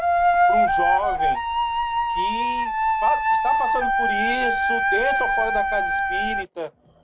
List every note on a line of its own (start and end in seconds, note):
0.00 0.66 F5
0.66 0.99 G5
1.01 1.17 F#5
1.17 1.34 G5
1.34 2.65 A#5
2.65 3.79 A5
3.79 6.43 G5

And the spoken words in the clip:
para um jovem que está passando por isso, dentro ou fora da casa espírita,